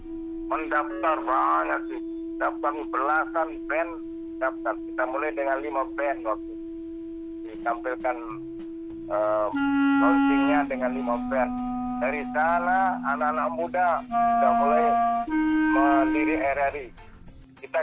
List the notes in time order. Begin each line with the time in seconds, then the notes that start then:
0.00 E4
9.52 C#4
10.66 B3
14.09 A#3
15.27 D#4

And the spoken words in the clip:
Mendaftar banyak sih daftar belasan band daftar. Kita mulai dengan lima band waktu itu. ditampilkan eh, launchingnya dengan lima band. Dari sana anak-anak muda sudah mulai melirik RRI. Kita